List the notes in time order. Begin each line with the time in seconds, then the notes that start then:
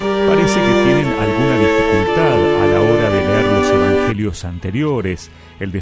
0.00 G3 G4 A#4 D5
0.55 F4
1.01 A3 E4 A4 C#5
2.05 D3 F4 D5
3.10 B3 D4 G4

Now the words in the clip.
parece que tienen alguna dificultad a la hora de leer los evangelios anteriores, el de